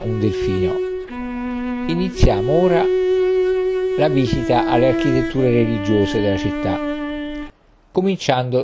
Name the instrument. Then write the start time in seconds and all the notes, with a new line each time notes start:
viola
0.00 F#4
1.09 B3
2.14 F#4
4.26 E4
5.36 D4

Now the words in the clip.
un delfino. Iniziamo ora la visita alle architetture religiose della città, cominciando